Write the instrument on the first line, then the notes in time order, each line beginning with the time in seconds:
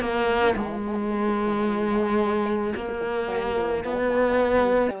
cello
0.00 A#3
0.55 G#3
2.75 A#3
3.84 B3